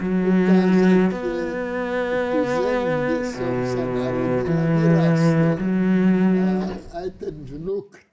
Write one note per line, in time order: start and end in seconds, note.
0.00 1.11 F#3
1.11 3.33 B3
3.34 4.45 B2
4.46 5.57 E3
5.58 6.69 F#3